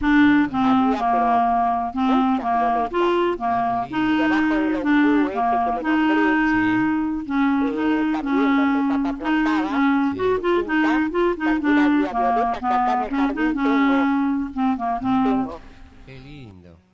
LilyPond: \new Staff \with { instrumentName = "clarinet" } { \time 4/4 \tempo 4 = 124 d'4 c'4 ais2 | c'4 ais4 f'4 ais4 | dis'2 d'4 ais4 | dis'2. cis'4 |
dis'4 cis'2 dis'4 | cis'4 fis'8 f'8 dis'4 f'8 dis'8 | d'4 ais4 b4 cis'8 dis'8 | cis'2 c'8 ais8 c'4 | }